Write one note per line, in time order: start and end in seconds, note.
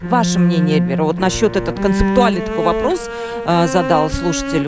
0.02 1.18 F3
1.19 1.76 A#2
1.76 2.32 G3
2.32 2.90 A3
2.91 3.49 A#3
3.52 4.10 C4
4.10 4.65 C#4